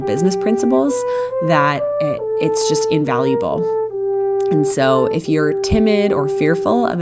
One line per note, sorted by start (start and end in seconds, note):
0.00 0.86 G4
0.86 1.29 B4
1.29 1.72 C5
1.76 2.18 D5
2.18 3.04 A4
3.04 3.48 A#4
3.48 3.89 A4
3.89 4.76 G4
4.77 5.21 A4
5.24 6.97 G4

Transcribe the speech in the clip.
business principles that it's just invaluable. And so, if you're timid or fearful of